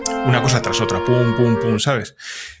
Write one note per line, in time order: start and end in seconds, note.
0.00 0.62 A3
0.00 0.59 C4
0.00 0.59 C5
0.00 0.32 F5
0.32 0.62 D#5
0.59 1.78 A#3
0.59 1.49 F4
0.59 1.78 A#4
0.59 1.78 C#5
1.52 1.78 G4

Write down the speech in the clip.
una cosa tras otra, pum, pum, pum, ¿sabes?